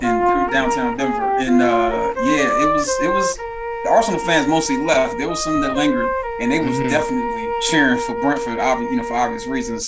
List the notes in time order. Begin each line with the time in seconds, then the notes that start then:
0.02 F4
0.48 A#4
0.98 G#4
1.20 G4
1.47 F4
1.90 A#4
2.15 C5
2.37 D5
2.86 C5
3.37 A#4
5.26 D#5
5.74 C5
6.23 A#4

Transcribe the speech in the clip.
in, downtown Denver. And uh, yeah, it was it was the Arsenal fans mostly left. There was some that lingered, and they was mm-hmm. definitely cheering for Brentford, you know, for obvious reasons.